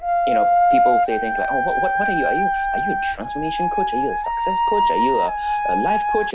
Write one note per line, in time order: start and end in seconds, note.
0.00 1.05 F5
1.05 3.16 G5
3.19 4.23 G#5
4.23 5.27 A#5
5.27 6.31 G#5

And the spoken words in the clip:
you know, people say things like, "Oh, what, what, what are you? Are you, are you a transformation coach? Are you a success coach? Are you a, a life coach?